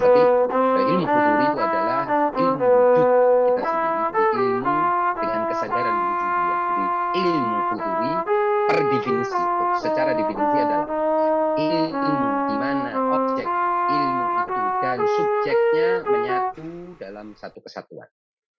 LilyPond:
\new Staff \with { instrumentName = "trombone" } { \time 4/4 \tempo 4 = 116 b4 c'4 d'4 e'4 | d'8 c'8 b2 e'4 | a'8 g'8 f'4 e'4 f'4~ | f'2. e'4 |
gis'4. g'8 f'4 dis'4 | d'4 dis'2 cis'4~ | cis'4 c'4 f'2 | fis'4 gis'4 ais'4 gis'8 fis'8 | }